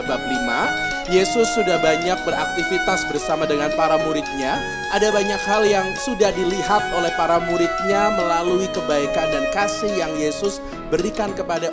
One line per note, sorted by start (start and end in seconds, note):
0.00 1.05 F#5
1.07 2.11 F5
2.11 3.16 F#5
3.20 4.22 D#5
4.22 6.32 G#5
6.34 7.38 F#5
7.38 8.43 E5
8.43 10.54 D#5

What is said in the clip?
bab 5. Yesus sudah banyak beraktivitas bersama dengan para muridnya. Ada banyak hal yang sudah dilihat oleh para muridnya melalui kebaikan dan kasih yang Yesus berikan kepada